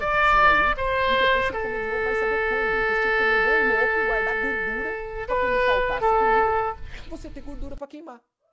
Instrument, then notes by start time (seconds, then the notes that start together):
oboe
0.00 D5
0.77 C5
1.52 A4
5.28 B4
6.00 A4